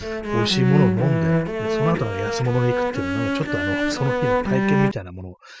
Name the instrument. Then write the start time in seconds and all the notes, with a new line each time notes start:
cello
0.00 A3
0.24 G#3
0.49 F#3
1.00 E3
1.46 A3
1.97 A#3
2.45 B3
2.94 C#4
3.46 D4
3.95 B3
4.45 G3